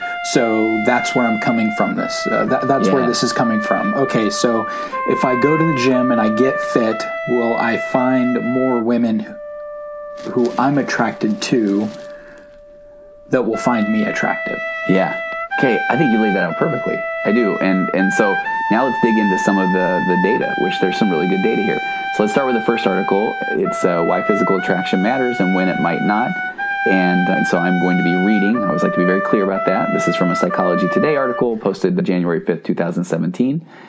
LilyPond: \new Staff \with { instrumentName = "trumpet" } { \time 4/4 \tempo 4 = 61 f''2 e''8 d''4.~ | d''4 c''4 d''4 e''4~ | e''4 d''2.~ | d''4.~ d''16 e''2 g''16~ |
g''8. e''4. g''8 a''4~ a''16~ | a''8. g''2.~ g''16 | e''4 fis''2 g''4 | fis''4 d''4 e''4 d''4 | }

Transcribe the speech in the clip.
So that's where I'm coming from. This uh, that, that's yeah. where this is coming from. Okay, so if I go to the gym and I get fit, will I find more women who I'm attracted to that will find me attractive? Yeah. Okay, I think you laid that out perfectly. I do, and and so now let's dig into some of the the data, which there's some really good data here. So let's start with the first article. It's uh, why physical attraction matters and when it might not. And, and, so I'm going to be reading. I always like to be very clear about that. This is from a Psychology Today article posted January 5th, 2017.